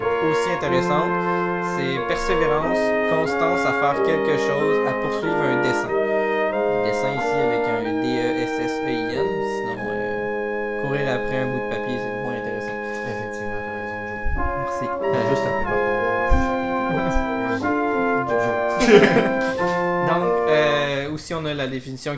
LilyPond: <<
  \new Staff \with { instrumentName = "trumpet" } { \time 4/4 \tempo 4 = 92 cis''4 c''2 cis''4 | dis''4 f''4 dis''2 | ais'4 dis''4 f''2 | g''2 ais''4 gis''4~ |
gis''1~ | gis''2. ais''4 | gis''4 g''2 f''4 | g''2 a''4 d''4 | }
  \new Staff \with { instrumentName = "horn" } { \time 4/4 ais'4 a'2 ais'4 | gis'2 ais'4 gis'4 | f'4 ais'4 c''4 ais'4~ | ais'2. c''4~ |
c''1~ | c''2 cis''2 | c''2~ c''8 ais'8 a'4 | d''4 c''2 ais'4 | }
  \new Staff \with { instrumentName = "trombone" } { \time 4/4 f'1 | dis'4 cis'2 c'4 | d'4 dis'2 d'4 | dis'1~ |
dis'1~ | dis'2 f'4 e'4 | f'2 e'4 f'4~ | f'4 e'4 f'2 | }
  \new Staff \with { instrumentName = "tuba" } { \time 4/4 ais4 f2 ais4 | c'4 cis'4 g4 gis4~ | gis4 g4 gis4 ais4 | dis'2 g4 gis4~ |
gis1~ | gis2 cis'4 g4 | gis8 ais8 c'2 d'8 c'8 | ais4 c'4 f4 ais4 | }
>>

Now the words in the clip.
aussi intéressante. C'est persévérance, constance à faire quelque chose, à poursuivre un dessin. Un dessin ici avec un D-E-S-S-E-I-N. Sinon, euh, courir après un bout de papier, c'est moins intéressant. Effectivement, t'as raison, Joe. Merci. Je vais Euh, juste t'appeler par ton nom à chaque intervention. Vas-y. Joe. Joe. Donc, euh, aussi, on a la définition